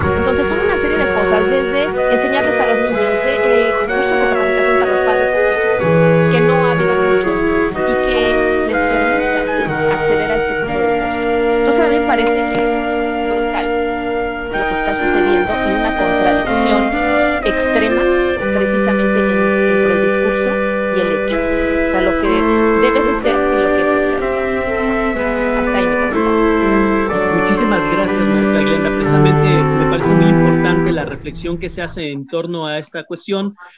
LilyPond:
<<
  \new Staff \with { instrumentName = "trumpet" } { \time 4/4 \tempo 4 = 62 cis''2 dis''4 e''4 | fis''8 e''8 dis''4 cis''2 | dis''4 f''8 fis''16 gis''16 fis''4 f''4~ | f''2. g''4~ |
g''4 f''4 dis''8 d''4.~ | d''2 e''4 c''4 | d''4 e''4. d''8 c''4 | d''8 c''8 b'4 a'4 g'4 | }
  \new Staff \with { instrumentName = "clarinet" } { \time 4/4 ais'2 b'2 | cis''4. b'4. ais'8 gis'8 | fis'4 b'4 ais'2~ | ais'1 |
dis''4. d''8 c''4 b'4~ | b'2. a'4 | g'4. a'8 b'4 a'4~ | a'4 g'4. fis'8 e'4 | }
  \new Staff \with { instrumentName = "viola" } { \time 4/4 fis'2. gis'4 | fis'4. gis'16 a'16 gis'4 fis'8 e'8 | dis'2. d'4~ | d'2. dis'8 f'8 |
dis'8 d'8 c'8 d'8 dis'8 f'8 g'4~ | g'2 e'2 | d'4 c'4 b4 e'4 | d'2~ d'8 c'8 b4 | }
  \new Staff \with { instrumentName = "double bass" } { \time 4/4 fis8 gis8 fis4 b8 ais8 gis4 | ais4 b4 e4 fis4 | b8 ais8 gis4 dis4 ais4~ | ais2. dis'8 d'8 |
c'8 ais8 a8 b8 c'4 g4~ | g2 gis4 a4 | b4 c'4 gis4 a8 g8 | fis4 g4 d4 e4 | }
>>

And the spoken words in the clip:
Entonces, son una serie de cosas, desde enseñarles a los niños, de eh, cursos de capacitación para los padres, y, que no ha habido muchos, y que les permitan acceder a este tipo de cosas. Entonces, a mí me parece eh, brutal lo que está sucediendo y una contradicción extrema precisamente entre el discurso y el hecho. O sea, lo que debe de ser y lo que es en realidad. Hasta ahí mi comentario. Muchísimas gracias, maestra Glenda. Precisamente me parece muy importante la reflexión que se hace en torno a esta cuestión,